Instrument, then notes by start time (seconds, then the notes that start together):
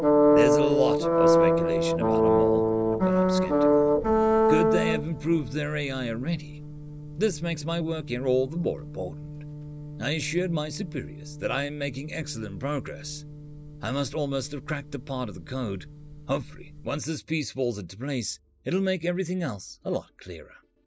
bassoon
0.00 D3
0.99 E3
1.98 A2
2.99 F#3
3.48 D3
4.03 A3
5.00 D3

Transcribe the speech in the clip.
There's a lot of speculation about them all, but I'm skeptical. Could they have improved their AI already? This makes my work here all the more important. I assured my superiors that I am making excellent progress. I must almost have cracked the part of the code. Hopefully, once this piece falls into place, it'll make everything else a lot clearer.